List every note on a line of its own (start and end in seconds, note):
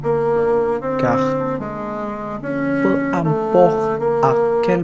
0.03 0.80 A#3
0.80 1.59 C4
1.59 2.39 G#3
2.41 3.21 C#4
3.24 3.99 A3
3.99 4.79 A#3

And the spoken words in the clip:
Car peu importe à quel